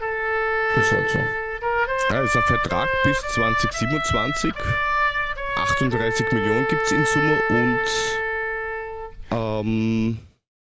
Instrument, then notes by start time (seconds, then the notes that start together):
oboe
0.00 A4
1.61 A#4
1.87 C5
2.13 D5
2.68 C5
3.22 D5
3.72 E5
4.55 D5
5.36 C#5
5.91 A4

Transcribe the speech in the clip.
ist halt so. Ja, ist ein Vertrag bis 2027. 38 Millionen gibt's in Summe und ähm,